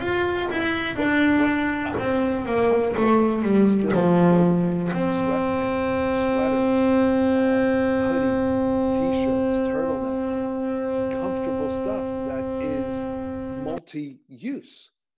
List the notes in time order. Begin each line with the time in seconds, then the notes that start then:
0.00 F4
0.50 E4
0.95 D4
1.98 C4
2.45 A#3
2.96 A3
3.42 G3
3.93 F3
4.92 C4